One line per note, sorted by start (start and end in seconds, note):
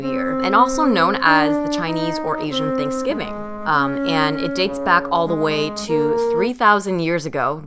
0.00 1.24 C4
1.24 1.84 D4
1.84 2.46 D#4
2.50 3.09 C4
3.09 3.71 G#3
3.72 4.64 C#4
4.64 5.25 C#3
5.25 5.87 G#3
5.87 6.49 A#3